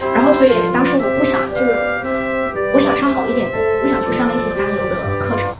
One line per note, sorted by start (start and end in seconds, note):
0.00 0.49 C4
0.00 0.47 E4
0.00 0.48 G4
0.00 0.74 C5
0.47 1.01 F3
0.47 0.98 F4
0.47 0.73 A4
0.76 1.01 B4
0.76 0.99 D5
0.99 1.51 C4
0.99 3.52 G4
0.99 1.48 C5
0.99 1.49 E5
1.48 2.01 B3
1.48 1.99 D5
1.54 2.04 F5
2.01 2.52 C4
2.01 2.51 C5
2.01 2.55 E5
2.51 3.03 G3
2.51 3.02 B4
2.51 3.02 D5
3.02 3.27 C4
3.02 5.05 C5
3.02 4.03 E5
3.27 3.52 B3
3.52 3.79 A3
3.52 4.53 A4
3.79 4.05 G3
4.05 4.54 F3
4.05 5.54 D5
4.54 5.03 G3
4.54 5.29 G4
5.03 5.54 G2
5.03 5.54 B4
5.29 5.54 F4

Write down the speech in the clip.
然后所以当时我不想就是。我想上好一点的，我不想去上那些三流的课程。